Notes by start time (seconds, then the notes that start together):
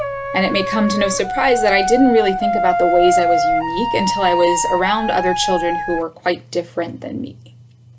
0.00 C#5
1.21 F#5
2.40 F5
3.60 A#5
4.81 G#5